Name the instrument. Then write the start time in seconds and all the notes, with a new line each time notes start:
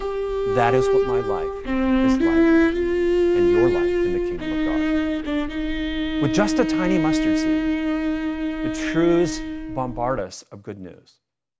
viola
0.00 G4
1.65 C4
2.20 E4
2.73 F4
4.40 D#4
5.25 D4
5.48 D#4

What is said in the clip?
That is what my life is like and your life in the kingdom of God. With just a tiny mustard seed, the truths bombard us of good news.